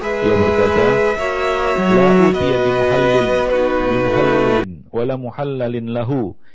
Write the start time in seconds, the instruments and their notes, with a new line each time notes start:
0.00 cello G#3, viola G#4, violin B4 E5
1.17 cello A#3, viola F#4, violin C#5
1.77 cello F#3
2.31 cello B3, violin B4 D#5
3.48 viola D#4, violin F#4 B4
4.06 cello A3